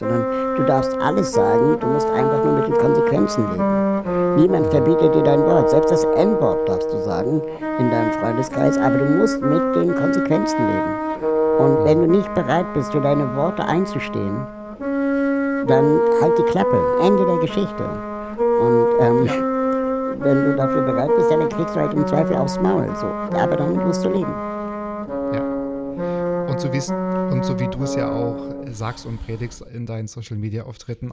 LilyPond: \new Staff \with { instrumentName = "bassoon" } { \time 4/4 \tempo 4 = 67 c'4. ais8 a4 ais8 gis8 | g8 f8 dis2.~ | dis8 dis'4 cis'4 c'8 cis'8 dis'8~ | dis'8 dis4 gis2~ gis8~ |
gis8 cis'4 ais4 b4 gis8~ | gis8 ais4 c'4 cis'8 c'8 ais8 | gis8 fis4 gis8 f8 fis8 gis4 | cis4 f4 fis4 cis4 | }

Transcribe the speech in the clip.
Sondern du darfst alles sagen, du musst einfach nur mit den Konsequenzen leben. Niemand verbietet dir dein Wort. Selbst das N-Wort darfst du sagen in deinem Freundeskreis, aber du musst mit den Konsequenzen leben. Und mhm. wenn du nicht bereit bist, für deine Worte einzustehen, dann halt die Klappe. Ende der Geschichte. Und ähm, ja wenn du dafür bereit bist, dann kriegst du halt im Zweifel aufs Maul. So. Aber damit musst du leben. Ja. Und so wie und so wie du es ja auch sagst und predigst in deinen Social Media Auftritten,